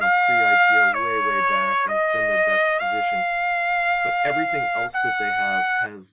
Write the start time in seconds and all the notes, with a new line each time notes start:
0.00 F5
0.93 C#5
1.88 D#5
2.79 F5
4.93 F#5